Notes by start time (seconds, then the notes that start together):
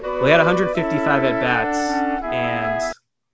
0.00 B3 F#4 B4 D5
0.73 C#4 E4 A4 E5
1.47 D4 F#5
1.84 C#4
2.20 B3 E4 G#4 E5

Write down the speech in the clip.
well, he had 155 at bats. And